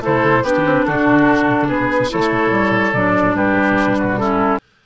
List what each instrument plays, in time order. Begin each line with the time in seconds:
0.00 bassoon A3, clarinet E4, oboe A4, flute C5
0.42 bassoon B3, clarinet D4, oboe G4, flute B4
0.65 bassoon C4
0.85 bassoon D4, oboe F#4, flute A4
1.68 bassoon B3, oboe G#4, flute B4
2.08 bassoon A3, clarinet E4, oboe A4, flute C#5
2.50 bassoon G3
2.93 bassoon F#3, clarinet D4, flute D5
3.35 bassoon G3, oboe G4, flute B4
3.98 oboe F#4
4.17 clarinet C#4, oboe E4, flute A4